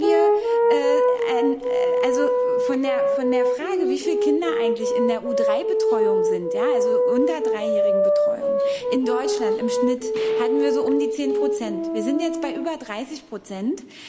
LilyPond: \new Staff \with { instrumentName = "horn" } { \time 4/4 \tempo 4 = 150 gis'4 ais'4 b'4 ais'4 | b'2. cis''4 | b'4 fis'4 gis'4 ais'4 | b'4 cis''4 a'2 |
b'2~ b'8 a'8 d''4~ | d''4 cis''4 b'8 a'8 gis'8 a'8 | b'4 a'2. | gis'4 e'2. | }